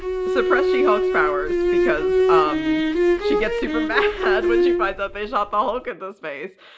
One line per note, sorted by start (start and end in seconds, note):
0.00 1.46 F#4
1.46 1.95 F4
1.98 2.45 F#4
2.45 2.94 D#4
2.94 3.18 F4
3.20 3.44 G#4
3.45 3.65 A#4
3.65 3.90 D#4
3.90 4.15 G#4
4.18 4.40 F#4
4.40 4.89 F4